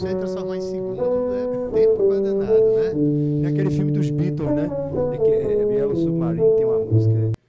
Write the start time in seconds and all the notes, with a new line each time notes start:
0.00 F#3
0.97 B3
1.72 A3
1.98 G3
2.46 A3
2.92 D3
4.45 D4
4.68 C#4
4.94 B3
5.18 A3
5.43 G#3
5.91 E3
6.37 A3
6.90 A2